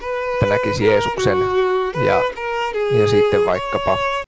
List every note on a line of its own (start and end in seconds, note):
0.00 0.78 B4
0.79 1.17 A#4
1.17 1.93 F#4
1.93 2.32 B4
2.36 2.73 A#4
2.73 3.51 G#4
3.54 4.24 C#5